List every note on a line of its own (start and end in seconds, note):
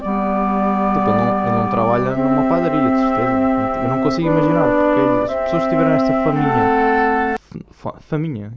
0.00 2.13 G3
0.00 2.11 B3
0.00 6.34 G4
0.00 2.09 D5
2.09 4.21 C4
2.09 4.19 E5
4.21 5.26 B3
4.21 5.27 D4
4.21 5.28 D5
5.27 6.32 C4
5.27 7.37 C4
5.27 6.33 E5
6.34 7.37 A3
6.34 7.37 A4
6.34 7.37 F#5